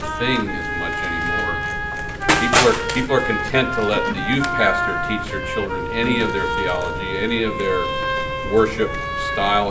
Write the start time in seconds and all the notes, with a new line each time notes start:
0.01 D#4
0.46 G#4
2.19 G4
2.63 A#4
3.07 G#4
3.52 F4
3.91 A#4
4.15 G4
4.38 F4
5.29 C5
5.68 A#4
7.43 C5
8.76 C#5